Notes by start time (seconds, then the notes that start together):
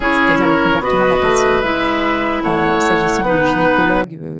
0.00 C#4 E4 G#4 C#5
0.41 A#4
0.79 B3 F#4 B4 D#5
1.22 A3
1.60 G#3 E4 E5
2.42 A3 C#5 F#5
3.21 B3 D#4 B4